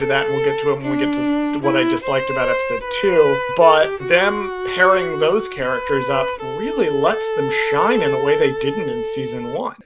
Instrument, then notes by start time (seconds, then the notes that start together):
violin
0.00 A4
0.83 D4
1.63 E4
2.00 C5
2.80 B4
3.59 A4
3.80 G4
3.99 F#4
5.62 B4
6.38 A4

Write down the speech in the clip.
to that, and we'll get to it when we get to what I disliked about episode two, but them pairing those characters up really lets them shine in a way they didn't in season one.